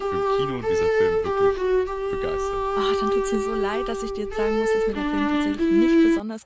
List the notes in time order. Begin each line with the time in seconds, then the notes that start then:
0.00 G4
0.62 A4
1.24 G4
1.56 F#4
1.86 G4
4.31 A4
4.94 D4
5.58 E4